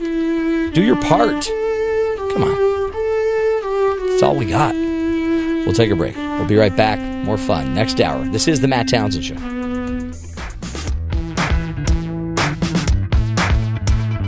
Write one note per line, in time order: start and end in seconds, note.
0.00 0.72 E4
0.72 1.44 D4
1.45 2.17 A4
2.17 2.89 G4
2.93 3.61 A4
3.61 3.98 G4
3.98 4.30 F#4
4.30 6.11 E4
6.14 6.51 D4
6.51 9.40 C4
9.40 10.13 B3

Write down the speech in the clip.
Do your part. Come on. That's all we got. We'll take a break. We'll be right back. More fun next hour. This is the Matt Townsend Show.